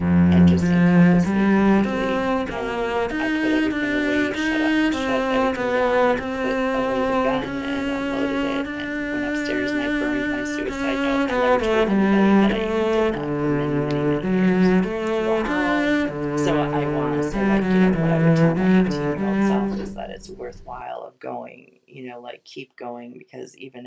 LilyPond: \new Staff \with { instrumentName = "cello" } { \time 4/4 \tempo 4 = 97 f,4 f4 g4 c'4 | ais4 dis'4 d'4 dis'4 | c'4 b4 c'2 | cis'2 d'2~ |
d'4~ d'16 cis'4 b8 a8 g8.~ | g16 a4 d4.~ d16 fis4 | a4 d'4 d2 | g8 fis8 e4 fis8 d8 g4 | }